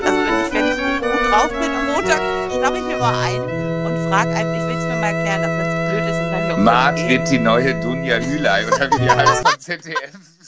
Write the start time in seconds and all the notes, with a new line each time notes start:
0.00 D4 F#4 A4 F#5
0.24 C#4 E4
0.49 B3 D4 B4 G5
0.76 C#4 C#5
0.98 A#3 B3 D5 F#5
1.49 C#4 C#5 E5
2.00 F#3 F#4 A#4
2.48 B3 B4 D#5
3.00 B2
3.47 E3 G#4 E5
8.95 B2 F#4 D#5
9.15 A4